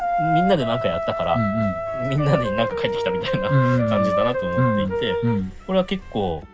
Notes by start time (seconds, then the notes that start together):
0.00 F5
0.57 E5
2.17 D5
2.43 C5
2.69 A#4
3.25 C5
3.78 D5
4.33 C5
4.88 A#4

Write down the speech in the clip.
みんなで何かやったから、うんみんなに何か返ってきたみたいなうんうん感じだなと思っていて、うんこれは結構、